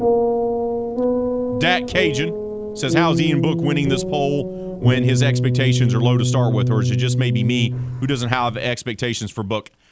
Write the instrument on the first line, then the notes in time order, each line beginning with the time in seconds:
tuba
0.00 A#3
0.95 B3
1.93 G#3
2.86 E3
3.84 F#3
4.83 B2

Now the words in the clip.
Dak Cajun says, How's Ian Book winning this poll when his expectations are low to start with? Or is it just maybe me who doesn't have expectations for Book?